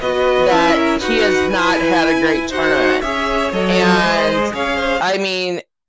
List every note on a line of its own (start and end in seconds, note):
0.00 0.50 B3
0.00 0.49 F#4
0.00 0.74 B4
0.00 0.49 D#5
0.49 1.00 C#4
0.49 1.00 E4
0.49 0.99 E5
0.74 0.98 A#4
0.98 1.51 D#4
0.98 1.50 F#4
0.98 2.49 B4
0.98 1.49 F#5
1.49 2.51 E4
1.49 2.49 E4
1.49 2.50 G#5
2.49 3.00 D#4
2.49 3.03 F#4
2.49 2.99 C5
2.49 3.01 F#5
3.01 3.52 C#4
3.01 3.51 G#4
3.01 4.00 C#5
3.01 3.51 E5
3.51 4.03 F#3
3.51 4.01 A4
3.51 4.53 D#5
4.00 4.53 G#3
4.00 5.01 G#4
4.00 4.51 C5
4.53 5.01 C#4
4.53 4.76 C#5
4.53 5.01 F5
4.76 5.01 C5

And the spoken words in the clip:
that he has not had a great tournament and i mean